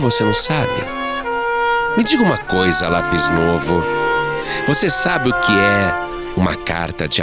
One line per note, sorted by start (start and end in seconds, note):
0.00 0.41 A#4
0.44 0.84 B4
0.86 1.23 C#5
1.23 2.03 A#4
2.03 2.44 G#4
2.46 2.85 F#4
2.85 3.66 F4
3.66 4.45 A#4
4.45 4.85 G#4
4.86 5.27 F#4
5.29 6.10 F4